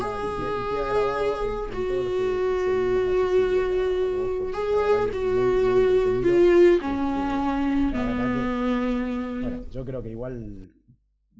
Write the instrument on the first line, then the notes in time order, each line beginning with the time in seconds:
viola
0.00 G#4
1.72 F#4
4.53 G#4
5.13 F#4
6.23 F4
6.81 C#4
7.93 B3